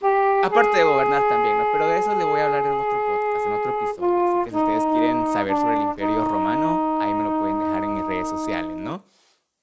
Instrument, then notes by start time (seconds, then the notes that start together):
saxophone
0.01 G4
0.48 G#4
3.96 F4
4.49 D#4
5.46 D4
5.95 D#4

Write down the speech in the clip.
Aparte de gobernar también, ¿no? Pero de eso le voy a hablar en otro podcast, en otro episodio. Así que si ustedes quieren saber sobre el imperio romano, ahí me lo pueden dejar en mis redes sociales, ¿no?